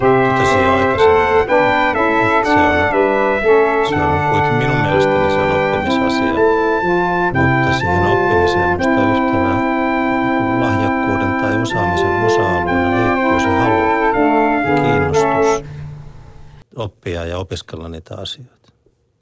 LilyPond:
<<
  \new Staff \with { instrumentName = "trumpet" } { \time 4/4 \tempo 4 = 123 e''2 fis''4 g''4 | e''4 fis''4 e''2 | fis''2 g''2~ | g''4 a''2 g''4 |
a''2 g''2~ | g''1 | a''2 g''2~ | g''4 f''2 e''4 | }
  \new Staff \with { instrumentName = "flute" } { \time 4/4 c''2. b'4 | a'2 b'4 a'4~ | a'2 b'2 | c''1~ |
c''1~ | c''1~ | c''2~ c''8 d''8 c''8 ais'8 | a'2 gis'4 a'4 | }
  \new Staff \with { instrumentName = "saxophone" } { \time 4/4 g'2 a'4 d'4 | e'4 d'2 cis'4 | d'1 | e'2 f'4 e'4 |
f'2 e'2~ | e'1 | f'2. e'4~ | e'4 a4 b4 cis'4 | }
  \new Staff \with { instrumentName = "tuba" } { \time 4/4 c4 c'4 a4 b4 | cis'4 d'4 g4 a4 | d2 g2 | c'4 a4 f4 c4 |
f8 g8 a8 f8 c'2~ | c'1 | f8 g8 a8 f8 c'2 | cis'4 d'4 d4 a4 | }
>>